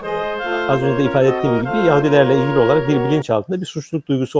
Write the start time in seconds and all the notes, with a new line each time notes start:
0.00 G#3 G#4 C5 D#5
0.38 A3 F4 F5
0.80 A#3 C#5
1.02 C#4 A#4
1.20 C4 F#4 A4 D#5
1.42 A#3 A#4
1.63 A3 F4 C5 F5
2.02 A#3 A#4 C#5
2.83 F#4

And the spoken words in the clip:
az önce de ifade ettiğim gibi Yahudilerle ilgili olarak bir bilinç altında bir suçluluk duygusu